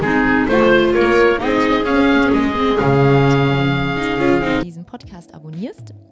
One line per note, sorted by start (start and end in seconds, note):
0.00 0.46 G#3
0.00 0.49 C4
0.00 0.48 D#4
0.00 0.47 G#4
0.47 0.94 A3
0.47 1.38 F4
0.47 0.93 C5
0.47 0.94 C5
0.93 1.41 A#3
0.93 1.40 A#4
0.93 1.39 C#5
1.38 1.84 C4
1.38 1.84 D#4
1.38 4.63 G#4
1.38 1.85 D#5
1.84 2.30 C#4
1.84 2.54 C#4
1.84 2.31 F5
2.33 2.79 G#3
2.33 2.78 D#5
2.56 2.76 C4
2.76 4.18 C#3
2.76 3.92 C#4
2.76 4.63 F5
3.96 4.19 D#4
4.18 4.41 C#4
4.18 4.41 F4
4.41 4.63 C4
4.41 4.63 D#4